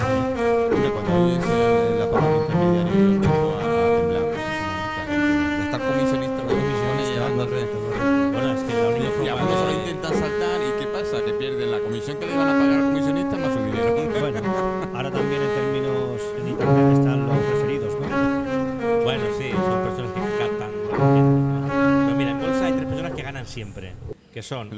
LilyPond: \new Staff \with { instrumentName = "double bass" } { \time 4/4 \tempo 4 = 83 c'8 ais8 gis8 f8 ais4 dis8 f8 | g8 dis8 ais4 dis'4 d'4 | c'4 gis2 cis'8 c'8 | ais8 gis8 fis4 gis2~ |
gis4 cis'4. c'8 ais8 gis8 | fis4 gis2 cis4 | gis4 cis'8 c'8 ais8 gis8 fis4 | gis4 cis4 cis'4 c'4 | }